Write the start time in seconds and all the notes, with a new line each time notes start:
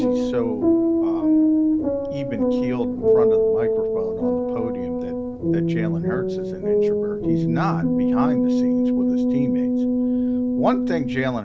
0.00 B3
0.61 E4
1.18 D#4
1.82 C#4
2.38 B3
3.02 A3
4.19 B3
5.42 E3
6.01 F#3
6.61 G#3
7.22 E3
7.81 B3